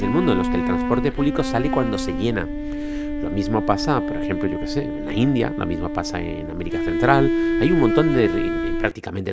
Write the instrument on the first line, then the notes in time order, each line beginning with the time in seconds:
viola
0.00 B3
1.16 C4
2.27 D4
6.70 E4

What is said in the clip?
del mundo en los que el transporte público sale cuando se llena. Lo mismo pasa, por ejemplo, yo qué sé, en la India, lo mismo pasa en América Central, hay un montón de, en prácticamente